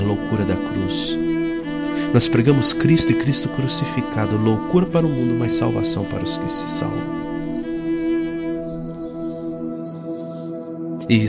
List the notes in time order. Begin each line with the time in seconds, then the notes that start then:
0.00 D4
1.07 E4
1.63 D4
2.21 E4
2.45 D4
2.73 E4
3.26 D4
4.90 E4
6.00 D4
7.63 E4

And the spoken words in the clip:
loucura da cruz. Nós pregamos Cristo e Cristo crucificado, loucura para o mundo, mas salvação para os que se salvam. E